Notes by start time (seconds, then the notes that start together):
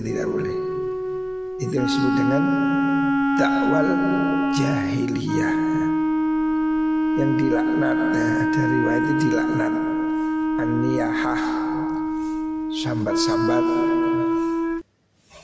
0.00 F#4
1.74 C#4
5.23 D#4
13.06 E4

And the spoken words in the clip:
yang tidak boleh Itu yang disebut dengan Dakwal jahiliyah ya. Yang dilaknat ya. Ada riwayat itu dilaknat An-niyahah. Sambat-sambat.